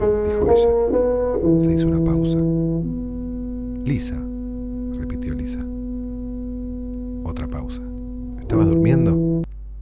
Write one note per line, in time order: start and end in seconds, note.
0.00 0.46 G#3
0.47 0.91 A#3
0.91 1.39 B3
1.42 2.82 E3
2.82 8.49 B3
8.51 9.44 E3